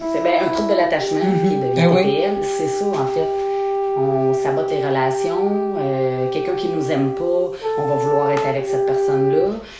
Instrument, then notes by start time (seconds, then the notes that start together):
horn
0.00 E4
0.98 G4
7.61 A4
8.57 G4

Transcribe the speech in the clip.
C'est ben, un trouble de l'attachement qui devient Ben oui. C'est ça, en fait. On sabote les relations. euh, Quelqu'un qui nous aime pas, on va vouloir être avec cette personne-là.